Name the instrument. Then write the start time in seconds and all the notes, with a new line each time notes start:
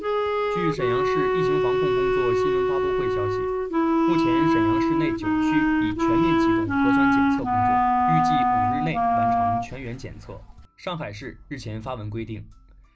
clarinet
0.00 G#4
0.77 F#4
3.70 E4
5.19 D#4
5.95 E4
6.66 C#4
7.42 B3
8.91 A#3